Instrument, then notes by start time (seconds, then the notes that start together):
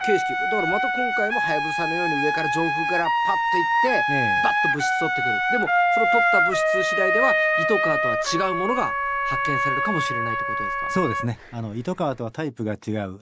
trumpet
0.00 F#5
1.30 G#5
3.04 A#5
3.88 G#5
4.79 F#5
5.66 F5
6.51 D#5
8.25 C#5